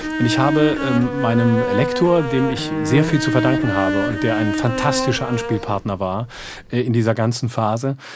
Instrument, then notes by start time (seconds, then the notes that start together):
cello
0.00 D#4
0.76 C#4
1.02 B3
2.05 A#3
2.57 D#3
3.10 D#4
3.61 D4
4.13 D#4
4.65 C4
5.15 A#3